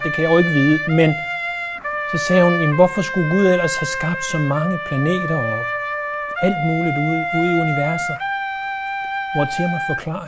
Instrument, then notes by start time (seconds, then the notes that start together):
trumpet
0.00 D5
0.88 F5
1.83 D5
2.71 C5
4.54 D5
6.35 F5
8.19 G5